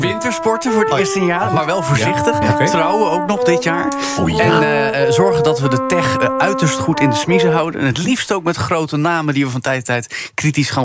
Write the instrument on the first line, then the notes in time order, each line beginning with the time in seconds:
trombone
0.00 E4
0.66 A4
0.97 G4
1.35 F#4
1.66 E4
2.00 D4
3.32 B3
3.63 C#4
4.30 A3
4.95 A#3
5.60 C4
6.94 D4
7.28 A#3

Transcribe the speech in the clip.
wintersporten voor het Oh eerste jaar, maar wel voorzichtig. Ja. Trouwen ook nog dit jaar. Oh ja. En eh, eh, zorgen dat we de tech eh, uiterst goed in de smiezen houden. En het liefst ook met grote namen die we van tijd tot tijd kritisch gaan